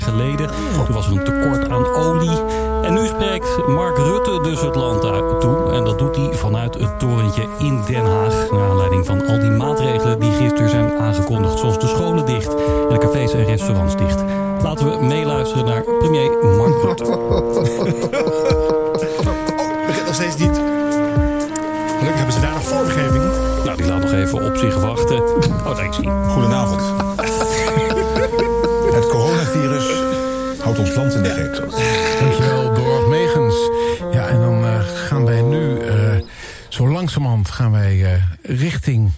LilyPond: \new Staff \with { instrumentName = "bassoon" } { \time 4/4 \tempo 4 = 53 gis4 cis'8 b8 a4 b4 | e2 gis4 a8 b8 | cis'8 a8 d'4 a4 d4 | g4 a4 ais4 ais,4 |
dis4 dis'4 d'4 dis'4 | c'4 cis'8 c'8 ais8 gis8 g4 | a4 ais4 c'4 cis'4 | a4 ais4 f4 ais,4 | }